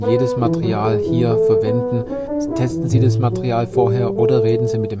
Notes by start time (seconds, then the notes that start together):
0.02 B3
0.40 E3
0.62 F#3
0.83 G#3
1.05 E3
1.28 A3
1.64 B3
2.09 C#4
2.27 D4
2.50 E4
2.68 E3
2.89 A2
3.30 F#3
3.74 G3
4.15 A3